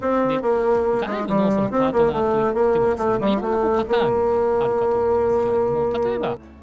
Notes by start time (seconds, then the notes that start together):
0.01 C4
0.42 A#3
1.06 G#3
1.28 G3
1.70 C4
1.92 A#3
2.12 A3
2.54 A#3
2.97 A3
3.20 G3
3.41 A3
3.88 A#3